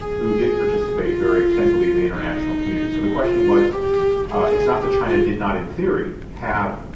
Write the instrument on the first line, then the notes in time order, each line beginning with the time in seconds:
viola
0.00 G#4
1.03 F4
2.15 D#4
3.22 F4
3.72 G4
4.30 G#4
4.81 G4
5.06 F4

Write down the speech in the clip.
who did participate very extensively in the international community. So the question was, uh, it's not that China did not, in theory, have